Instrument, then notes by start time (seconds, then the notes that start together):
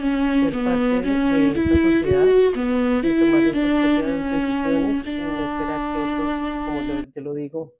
viola
0.00 C#4
0.52 B3
1.04 C#4
1.55 E4
2.03 F#4
2.54 B3
3.03 E4
3.53 D4
4.03 C#4
5.05 D4